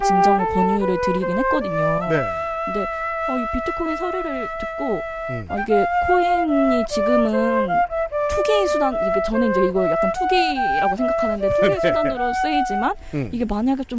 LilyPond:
\new Staff \with { instrumentName = "flute" } { \time 4/4 \tempo 4 = 148 g'4 a'4 b'4 c''4 | d''4 e''2.~ | e''1~ | e''4. f''16 g''16 f''2 |
e''4 d''4 c''4 f''8 e''8 | d''2 e''4 c''4 | e''4 fis''4 g''4 e''4 | d''4 e''4 fis''2 | }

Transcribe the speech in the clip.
진정을 권유를 드리긴 했거든요. 네. 근데 어, 이 비트코인 사례를 듣고 음. 아, 이게 코인이 지금은 투기 수단 이게 저는 이제 이거 약간 투기라고 생각하는데 투기 네. 수단으로 쓰이지만 음. 이게 만약에 좀